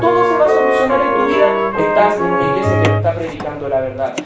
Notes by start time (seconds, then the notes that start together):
0.00 A#3 F4 A#4 C#5
0.44 A3 F#4 C5 D#5
0.88 A#3 F4 A#4 C#5
1.11 G#3
1.30 G3 E4
1.72 G#3 D#4 G#4 C5
1.96 F#3
2.16 F3 C#4 C#5
2.41 C#3
2.62 G#2 D#5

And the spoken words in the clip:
todo se va a solucionar en tu vida, estás en una iglesia que no está predicando la verdad.